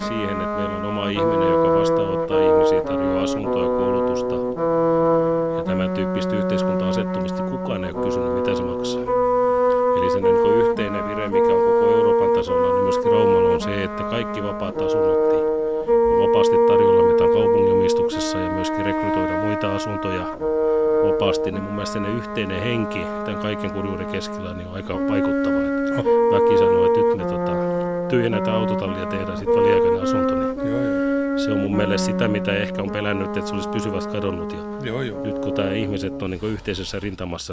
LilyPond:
\new Staff \with { instrumentName = "bassoon" } { \time 4/4 \tempo 4 = 53 gis4 e4 dis8 cis8 b,4 | e4 fis2 b,4 | b4 ais8 gis8 ais4 b8 ais8 | gis4 dis4 ais2 |
dis'2 dis4 gis4~ | gis2 cis'4 ais4 | f4 fis8 gis8 ais8 c'8 cis'4 | fis4 gis2 cis4 | }